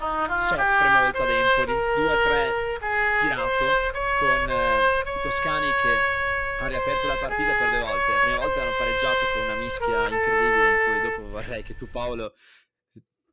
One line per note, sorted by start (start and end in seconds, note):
0.00 0.28 D#4
0.28 0.56 F4
0.57 1.13 G4
1.13 1.67 C5
1.67 2.79 A#4
2.81 3.37 G#4
3.37 3.93 C5
3.93 4.49 C#5
4.49 5.05 C5
5.05 6.72 C#5
6.72 7.28 C5
7.29 7.85 G#4
7.85 8.40 C#5
8.40 9.80 C5
9.80 10.08 A#4
10.10 11.23 A4